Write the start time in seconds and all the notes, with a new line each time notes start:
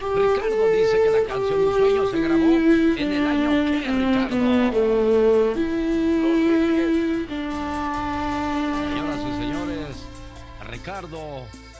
0.00 G4
0.41 A4
1.29 G4
2.12 E4
2.98 D4
3.84 C4
4.29 B3
4.72 A3
5.55 E4
7.29 D4